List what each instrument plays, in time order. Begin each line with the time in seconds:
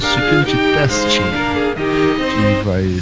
0.00 cello D4, viola G4, violin A#4, oboe F5
0.20 violin G#4
0.26 viola F4
0.44 viola D#4, cello D#4, violin G4, oboe G5
0.88 cello G#3, violin C5, oboe F5
1.30 cello A#3, viola D4, violin A#4
1.54 violin G#4
1.75 cello D#3, viola D#4, violin G4, oboe D#5
2.18 cello C4, violin C5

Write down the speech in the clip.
Security Testing, que vai